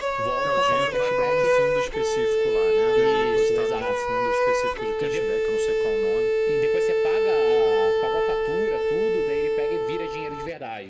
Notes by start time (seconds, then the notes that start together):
0.00 C#5
0.92 B4
1.92 A4
3.80 B4
4.77 A4